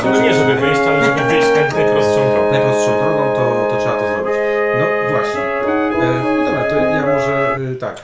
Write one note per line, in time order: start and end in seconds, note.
0.00 0.58 C4
0.00 0.56 D#4
0.00 1.15 G#4
0.00 0.61 F#5
0.59 1.69 C#4
0.59 1.14 C#4
0.59 1.17 F5
1.14 1.70 A#3
1.14 1.71 A#4
1.14 1.73 G5
1.69 5.33 G#3
1.69 4.21 D#4
1.69 5.35 C5
1.69 4.26 G#5
4.24 7.57 G#4
4.24 5.34 D#5
5.33 5.61 C#4
5.33 5.91 C#5
5.33 5.62 E5
5.64 5.92 D#4
5.64 5.90 F#5
5.90 6.18 E4
5.90 6.19 B4
5.90 7.02 G#5
6.18 6.46 D#4
6.18 6.49 C#5
6.47 6.75 C#4
6.47 7.00 D#5
6.77 7.03 C4
7.00 7.57 C#4
7.00 7.57 C#5
7.00 7.57 E5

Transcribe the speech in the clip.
Znaczy, no nie żeby wyjść, ale żeby wyjść naj- najprostszą drogą. Najprostszą drogą, to, to trzeba to zrobić. No właśnie. E, no dobra, to ja może y, tak.